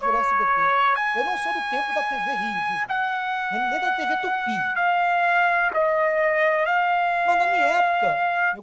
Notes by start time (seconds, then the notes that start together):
0.00 C#5
0.95 G#5
2.88 F#5
4.75 F5
5.73 D#5
6.65 F5